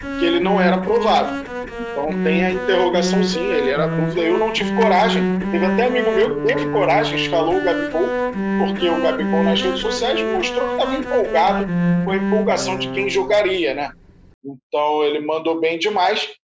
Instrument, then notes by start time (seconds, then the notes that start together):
cello
0.02 C#4
0.41 F#3
0.85 G#3
1.24 C#4
1.46 B3
1.67 A#3
2.08 F#3
2.53 B3
2.92 F#3
3.32 B3
3.76 E3
4.15 A3
4.59 G3
4.98 F#3
5.43 G3
5.84 A3
6.26 D3
7.52 D4
7.91 B3
8.33 G3
8.79 C4
9.18 G3
9.58 C4
9.81 B3
10.01 A3
10.40 B3
10.82 C4
11.03 B3
11.25 A3
11.48 G3
11.66 F3
12.10 G3
12.50 C3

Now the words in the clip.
que ele não era provável. Então, tem a interrogaçãozinha, ele era dúvida. Eu não tive coragem. Teve até amigo meu que teve coragem, escalou o Gabigol, porque o Gabigol nas redes sociais mostrou que estava empolgado com a empolgação de quem jogaria, né? Então ele mandou bem demais.